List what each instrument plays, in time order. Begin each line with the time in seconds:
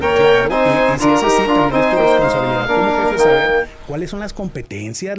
0.00 bassoon A#3, trombone A#4, violin C#5, oboe G5
0.49 bassoon C4, trombone D#4, violin C5, oboe G#5
0.98 bassoon D4, trombone F4, violin A#4, oboe A#5
1.22 bassoon D#4, trombone G4
1.46 bassoon D4, trombone F4
1.69 bassoon C4, trombone D#4, violin C5, oboe G#5
1.96 bassoon A#3, oboe G5
2.20 bassoon G#3, oboe F5
2.66 bassoon A#3, trombone D4, violin A#4
3.16 bassoon D#3, trombone A#3, oboe G5